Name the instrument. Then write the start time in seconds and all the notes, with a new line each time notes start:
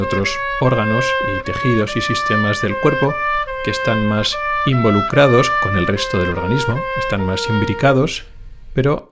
oboe
0.00 C5
0.22 C#5
0.63 C5
1.43 C#5
1.86 D5
2.68 C5
3.07 D5
3.46 C5
4.30 D5
4.71 E5
5.12 D5
5.95 C5
6.35 A#4
6.74 C5
7.17 A#4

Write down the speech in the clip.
otros órganos y tejidos y sistemas del cuerpo, que están más involucrados con el resto del organismo, están más imbricados, pero